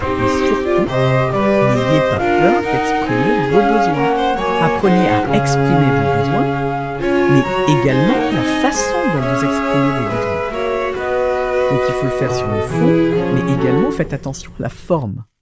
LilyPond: <<
  \new Staff \with { instrumentName = "flute" } { \time 4/4 \tempo 4 = 137 c''4. d''8 dis''4 d''4 | dis''4 f''4 fis''4 gis''4 | f''4 fis''4 gis''4 fis''4 | f''1 |
gis''4 ais''4 gis''8 fis''8 gis''4~ | gis''4 e''2.~ | e''4 dis''2.~ | dis''4 b'4 cis''4 a'4 | }
  \new Staff \with { instrumentName = "violin" } { \time 4/4 g'2 c''4 b'4 | c''4 ais'2 gis'4~ | gis'4 ais'8 c''8 cis''4 c''4 | gis'1 |
cis''2 c''8. cis''16 dis''4 | c''4 cis''2 b'4 | cis''4 b'2.~ | b'8 a'8 gis'2 fis'4 | }
  \new Staff \with { instrumentName = "viola" } { \time 4/4 dis'4. f'8 g'2~ | g'4 f'4 dis'2 | cis'2 ais4 dis'4 | cis'1 |
f'4 fis'8 f'8 dis'2 | gis'1 | fis'1~ | fis'4 e'4 cis'2 | }
  \new Staff \with { instrumentName = "double bass" } { \time 4/4 c'2 c4 g4 | c'4 d'4 dis'4 c'4 | cis'4 ais4 fis4 gis4 | cis1 |
cis'4 fis4 gis8 ais8 c'4 | gis4 cis'2 gis4 | ais4 b2. | b,4 e4 f4 fis4 | }
>>